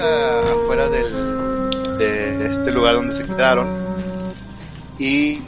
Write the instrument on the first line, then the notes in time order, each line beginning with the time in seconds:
bassoon
0.00 A#3
1.10 C4
2.18 C#4
3.26 F#3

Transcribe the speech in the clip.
a- afuera del, de este lugar donde se quedaron y